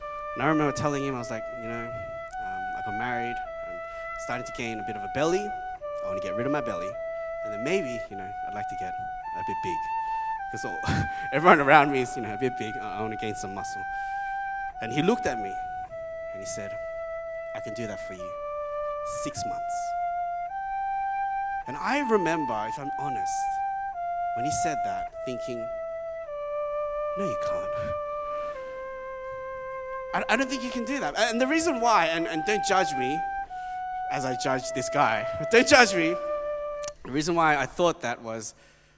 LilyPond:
\new Staff \with { instrumentName = "flute" } { \time 4/4 \tempo 4 = 52 d''4 e''4 fis''4 e''4 | fis''4 d''4 e''4 fis''4 | a''4 g''4 fis''4.~ fis''16 g''16~ | g''8. fis''4 e''2 d''16~ |
d''8. f''4 g''4 a''4 g''16~ | g''8. f''4 e''4 d''4~ d''16~ | d''8. c''2~ c''16 e''4 | g''4 fis''4 e''4 d''4 | }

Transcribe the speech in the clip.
And I remember telling him, I was like, you know, um, I got married, I'm starting to gain a bit of a belly. I want to get rid of my belly. And then maybe, you know, I'd like to get a bit big. Because everyone around me is, you know, a bit big. I, I want to gain some muscle. And he looked at me and he said, I can do that for you. Six months. And I remember, if I'm honest, when he said that, thinking, no, you can't. I, I don't think you can do that. And the reason why, and, and don't judge me as I judge this guy, don't judge me. The reason why I thought that was